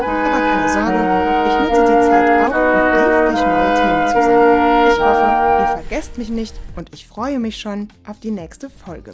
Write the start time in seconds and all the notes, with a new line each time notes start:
0.00 G#3 D#4 B4 G#5
0.84 F#3 A#4 F#5
1.24 G#3
1.67 A#3 D4 F5
2.10 G#4
2.49 B3 D#4 F#4 D#5
2.90 A#3
3.31 G#3 B4 F5
4.13 A#3 D4 A#4
4.94 D#3 A#3 G5